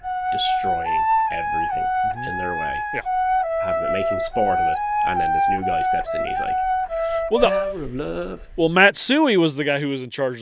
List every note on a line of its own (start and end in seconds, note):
0.00 0.84 F#5
0.84 1.27 A5
1.27 1.69 G#5
1.69 2.12 F#5
2.15 3.01 G#5
3.03 3.43 F#5
3.43 4.29 E5
4.31 4.74 F#5
4.74 5.15 G#5
5.15 5.58 G5
5.60 6.03 F#5
6.05 6.25 E5
6.25 6.36 F#5
6.36 6.44 G5
6.44 6.87 F#5
6.88 7.31 E5
7.33 7.77 D5